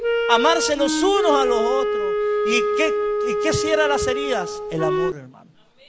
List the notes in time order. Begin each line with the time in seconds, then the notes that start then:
0.00 A#4
0.74 D#4
1.10 G#4
4.76 F#4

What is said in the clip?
amarse los unos a los otros. ¿Y qué, y qué cierra las heridas? El amor, hermano.